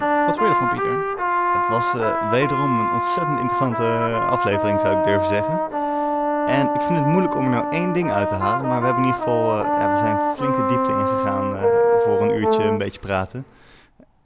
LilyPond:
\new Staff \with { instrumentName = "trombone" } { \time 4/4 \tempo 4 = 150 d'4 f'4 g'4 f'4~ | f'4 e'4 f'2~ | f'4~ f'16 e'4 f'4 dis'8.~ | dis'2~ dis'16 d'4.~ d'16~ |
d'1 | dis'4 f'8 dis'8 f'4 dis'4 | d'2 c'2~ | c'4 ais2 a4 | }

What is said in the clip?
Wat vond je ervan, Pieter? Het was wederom een ontzettend interessante aflevering, zou ik durven zeggen. En ik vind het moeilijk om er nou één ding uit te halen, maar we hebben in ieder geval, ja, we zijn flink de diepte ingegaan voor een uurtje een beetje praten